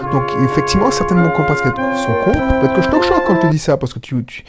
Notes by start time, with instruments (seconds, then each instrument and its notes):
0.00 tuba C#3, trombone F4, horn G#4, trumpet C#5
1.16 tuba C#4, trumpet F5
1.77 tuba C4, horn C#5, trumpet G5
2.09 tuba A#3
2.36 tuba C4, trombone E4, horn C5
2.93 tuba F4, trombone F4, trumpet A5
3.24 trombone E4, tuba E4